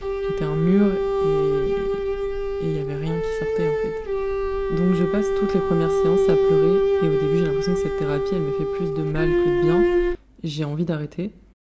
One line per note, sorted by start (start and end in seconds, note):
0.01 3.06 G4
3.06 4.05 A4
4.05 9.14 G4
9.16 10.15 F4